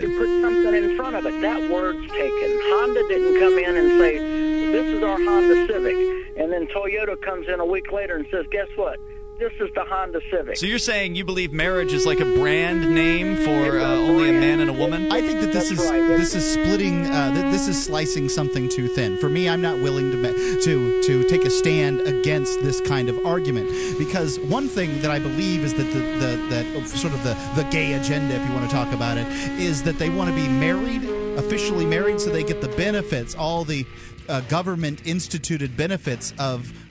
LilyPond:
\new Staff \with { instrumentName = "viola" } { \time 4/4 \tempo 4 = 58 f'4 dis'4 gis'4 fis'8 f'8 | dis'4 f'8 fis'8 gis'2~ | gis'2.~ gis'16 fis'8.~ | fis'16 e'8 dis'8 e'4 dis'4 e'8 dis'16~ |
dis'16 cis'4 fis'2~ fis'8.~ | fis'1 | dis'2 cis'2~ | cis'4 c'4 gis2 | }